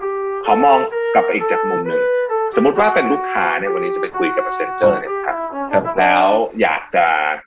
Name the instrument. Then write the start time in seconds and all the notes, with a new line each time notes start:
trombone
0.00 G4
0.44 A4
0.90 A#4
1.39 A4
1.85 B4
2.29 A4
2.52 G4
2.75 F#4
3.63 G4
4.13 F#4
5.05 G4
5.28 E4
5.51 C#4
5.70 D4
5.84 E4
5.96 D4